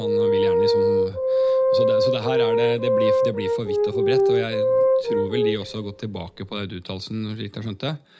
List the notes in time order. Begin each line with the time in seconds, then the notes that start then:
0.00 A#4
1.13 C5
2.22 A#4
2.78 C5
3.33 A#4
3.65 G#4
3.90 G4
4.49 C5
5.04 A#4
5.29 G#4